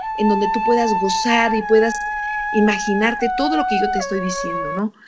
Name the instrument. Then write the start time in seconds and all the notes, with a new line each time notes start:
flute
0.00 A5
1.59 G#5
3.19 F#5
3.99 C#5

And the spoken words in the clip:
en donde tú puedas gozar y puedas imaginarte todo lo que yo te estoy diciendo, ¿no?